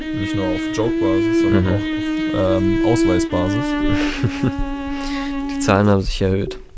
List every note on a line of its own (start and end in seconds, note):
0.00 0.82 D#4
0.84 1.63 E4
1.63 2.45 D#4
2.47 3.29 E4
3.30 4.12 D4
4.14 5.76 C#4